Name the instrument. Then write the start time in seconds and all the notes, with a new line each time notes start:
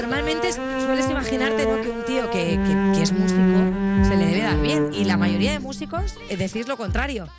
cello
0.00 A#3
0.56 C4
1.22 A3
1.85 A#3
2.45 G3
3.09 F#3
3.72 G3
4.35 D3
4.93 G2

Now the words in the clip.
normalmente es- sueles imaginarte, ¿no? Que un tío que, que- que es músico se le debe dar bien. Y la mayoría de músicos eh, decís lo contrario.